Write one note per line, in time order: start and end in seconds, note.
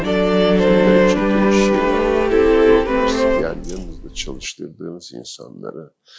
0.00 1.16 F#3
0.00 2.26 D4
0.00 1.17 A4
0.00 0.58 D5
0.58 1.15 C5
1.15 1.73 G3
1.15 3.45 G4
1.15 2.28 B4
1.77 2.31 A3
2.29 2.87 C4
2.29 2.86 E4
2.29 2.85 A4
2.85 3.43 A3
2.85 3.42 C4
2.85 3.14 B4
3.16 3.44 C5